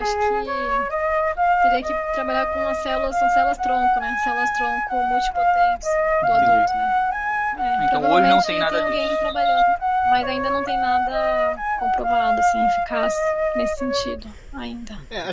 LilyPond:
\new Staff \with { instrumentName = "flute" } { \time 4/4 \tempo 4 = 135 gis'4 cis''4 dis''4 f''4 | dis''2. f''4 | fis''4 gis''2 fis''4 | f''4 dis''4 f''4 fis''4 |
gis''4 fis''4 f''4 dis''4~ | dis''4 f''4 fis''4 cis''4 | fis''4 dis''4 gis''8 fis''8 f''4~ | f''4 dis''2 cis''4 | }